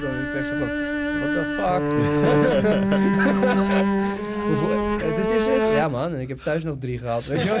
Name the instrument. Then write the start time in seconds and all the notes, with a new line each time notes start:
cello
0.00 D4
1.67 D3
2.51 G3
4.16 G#3
5.01 A3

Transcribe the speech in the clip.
dan is het echt zo van, what the fuck? Hoeveel, eh, dit is het? Ja man, en ik heb thuis nog drie gehad, weet je wel.